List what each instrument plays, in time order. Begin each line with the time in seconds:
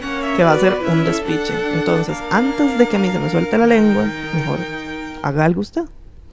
0.00 cello A#3, viola C#4, violin C#5 F#5
0.22 violin E5
0.39 cello B3, viola F#4, violin B4 D5
0.80 cello C#4, viola E4, violin E5
1.04 violin A4
1.23 viola D4, cello D4, violin F#5
2.06 cello A#3, violin A#4 F5
3.61 cello D#3, viola D#4, violin G5